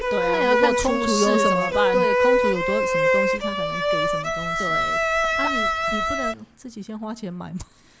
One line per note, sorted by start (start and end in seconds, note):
0.00 0.85 B4
0.87 1.71 C#5
1.71 2.54 B4
2.54 3.38 C5
3.40 4.23 D5
4.23 6.34 E5